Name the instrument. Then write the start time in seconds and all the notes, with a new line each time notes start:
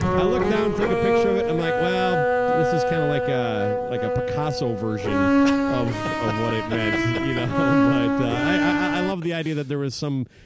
double bass
0.00 F#3
0.43 G#3
0.84 A#3
1.60 B3
5.07 C#4
5.90 D#4
6.69 E4
7.49 C#4
8.33 D4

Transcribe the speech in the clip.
I looked down, took a picture of it. And I'm like, well, this is kind of like a like a Picasso version of of what it meant, you know. But uh, I, I I love the idea that there was some